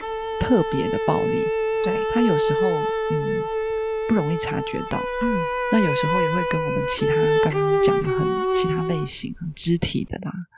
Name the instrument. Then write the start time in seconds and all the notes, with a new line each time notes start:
violin
0.00 A4
4.91 B4
6.99 A4
7.52 G4
8.05 F#4